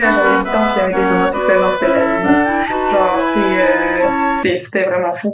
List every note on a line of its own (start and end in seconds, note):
0.01 0.19 B3
0.01 0.21 D4
0.01 0.44 F#4
0.01 0.44 B4
0.19 0.41 A#3
0.19 0.44 C#4
0.44 0.91 G#3
0.44 0.89 B3
0.44 0.88 B4
0.44 0.88 E5
0.89 1.30 A#3
0.89 1.32 C#4
0.89 1.32 C#5
0.89 1.33 F#5
1.30 1.75 B3
1.30 1.76 F#4
1.30 1.98 B4
1.30 1.77 D5
1.79 2.21 C#4
1.79 2.21 E4
1.79 2.24 E5
1.98 2.64 A4
2.21 2.65 D4
2.21 2.44 D4
2.21 2.44 F#5
2.44 2.67 E4
2.44 2.66 G5
2.66 3.12 D#4
2.66 3.09 F#4
2.66 4.00 B4
2.66 3.10 A5
3.09 4.43 E4
3.09 3.58 E4
3.09 3.97 G#5
3.58 4.01 D#4
3.97 4.43 C#4
3.97 4.43 C#5
3.97 4.42 A5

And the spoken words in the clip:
Là, j'avais 8 ans puis il y avait des homosexuels dans Plus belle la vie. là. Genre, c'est, euh, c'est, c'était vraiment fou.